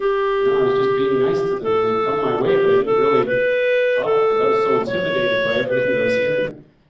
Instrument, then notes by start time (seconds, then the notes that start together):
clarinet
0.00 G4
1.62 A4
2.44 G4
2.84 A4
3.25 B4
4.04 A4
4.86 C#5
5.68 B4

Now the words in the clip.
You know, I was just being nice to them, and they'd come my way, but I didn't really talk because I was so intimidated by everything that I was hearing.